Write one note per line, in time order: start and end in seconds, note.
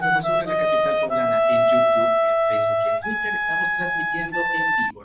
0.00 0.21 F#5
0.22 0.44 E5
0.45 1.09 D#5
1.09 3.01 E5
3.01 4.30 G#5
4.31 4.91 A5